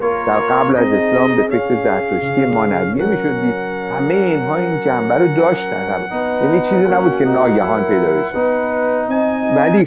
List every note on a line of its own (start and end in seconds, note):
0.00 0.74 A#3
0.00 0.75 F4
0.00 0.75 A#4
0.00 0.74 C#5
0.75 1.48 C4
0.75 1.49 D#4
0.75 2.96 G#4
0.75 1.49 D#5
1.48 2.21 C#4
1.48 6.10 C#4
1.48 2.98 F5
2.21 2.95 C#3
2.96 6.11 F#3
2.96 6.11 A#4
2.96 9.09 F#5
6.10 6.85 B3
6.10 6.84 D#4
6.10 6.83 B4
6.83 7.58 A#3
6.83 7.23 C#4
6.83 7.58 F#4
7.23 7.60 D#4
7.58 8.33 F#3
7.58 8.33 E4
7.58 8.31 A#4
8.31 9.07 B3
8.31 9.81 D#4
8.31 9.05 B4
9.07 9.81 C4
9.07 9.81 D#5
9.07 9.81 G#5